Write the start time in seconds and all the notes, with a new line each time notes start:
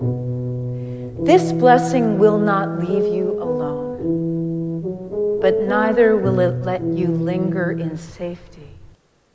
0.00 B2
1.18 E3
2.86 G#3
3.42 B3
4.00 E3
4.82 F#3
5.11 G#3
5.40 A3
5.65 B3
6.24 B2
6.78 E3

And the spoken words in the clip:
This blessing will not leave you alone, but neither will it let you linger in safety,